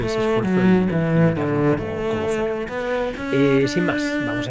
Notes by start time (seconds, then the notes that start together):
0.01 A3
0.43 F#3
0.91 E3
1.36 D3
1.77 A3
2.68 B3
3.16 C#4
3.61 D4